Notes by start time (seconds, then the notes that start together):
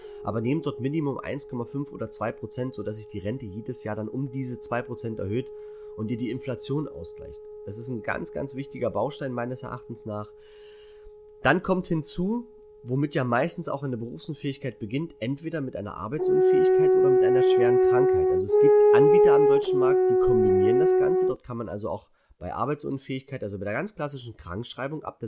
0.00 G#4
16.18 F#4
18.48 G#4
19.63 F#4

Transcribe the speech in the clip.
aber nehmt dort Minimum 1,5 oder 2 Prozent, sodass sich die Rente jedes Jahr dann um diese 2 Prozent erhöht und ihr die Inflation ausgleicht. Das ist ein ganz, ganz wichtiger Baustein meines Erachtens nach. Dann kommt hinzu, womit ja meistens auch eine Berufsunfähigkeit beginnt, entweder mit einer Arbeitsunfähigkeit oder mit einer schweren Krankheit. Also es gibt Anbieter am deutschen Markt, die kombinieren das Ganze. Dort kann man also auch bei Arbeitsunfähigkeit, also bei der ganz klassischen Krankschreibung ab der